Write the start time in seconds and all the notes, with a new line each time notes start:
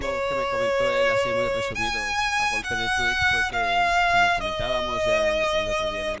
0.01 C#5
1.74 G#5
2.63 F#5
3.52 F5
4.40 D#5